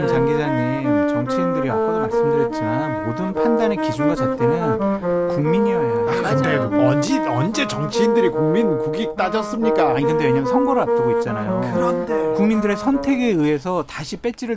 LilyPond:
\new Staff \with { instrumentName = "bassoon" } { \time 4/4 \tempo 4 = 144 ais4 dis'4 d'4 c'4 | a4 ais4 dis'2 | dis4 dis'8 d'8 c'8 ais8 a8 g8 | f4 ais2 c'4 |
d'4 dis'4 gis4 ais4 | dis2 gis4 dis4 | ais4 b4 ais4 gis8 fis8 | f4 dis4 gis4 cis4 | }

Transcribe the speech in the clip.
네. 장 기자님, 정치인들이 아까도 말씀드렸지만 모든 판단의 기준과 잣대는 국민이어야 해요. 아, 근데 언제 언제 정치인들이 국민 국익 따졌습니까? 아니 근데 왜냐면 선거를 앞두고 있잖아요. 그런데 국민들의 선택에 의해서 다시 배지를